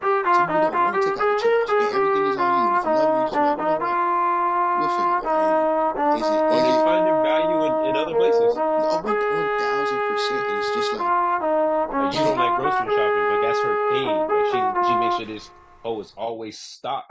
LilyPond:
\new Staff \with { instrumentName = "trombone" } { \time 4/4 \tempo 4 = 126 g'8 f'8 dis'8 f'8 g'8 gis'8 ais'8 gis'8 | g'4 f'4 dis'4 d'8 dis'8 | f'2. dis'4~ | dis'8 d'8 dis'2.~ |
dis'4 ais4 dis'4 gis'4~ | gis'2. f'4 | dis'4 cis'8 dis'8 f'8 fis'8 gis'4~ | gis'4. dis'8 gis'8 fis'8 f'4 | }